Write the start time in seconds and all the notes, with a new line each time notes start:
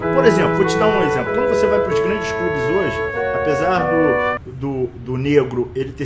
0.00 E3 E4 G#4 B4
0.62 F#4 A4
0.93 F#3
1.24 G#3 E4 B4
1.87 A3 A4 C#5
3.13 A#3 F#4 C#5
3.76 B3 B4 D5